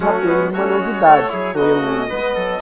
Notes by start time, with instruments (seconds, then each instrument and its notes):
0.00 bassoon F#3, trombone A3, trumpet C#4, violin F#4
0.24 bassoon G#3, trombone B3
0.52 bassoon A3, trombone C#4, trumpet F#4, violin C#5
0.78 bassoon G#3
1.04 bassoon A3, trombone F#4, trumpet A4
1.28 bassoon F#3, trombone E4, trumpet G#4
1.54 bassoon B3, trombone D#4, trumpet F#4, violin D#5
1.81 bassoon A3, trombone C#4
2.09 bassoon G#3, trombone B3, trumpet B4
2.34 bassoon F#3, trumpet A4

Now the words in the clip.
já teve uma novidade, que foi o,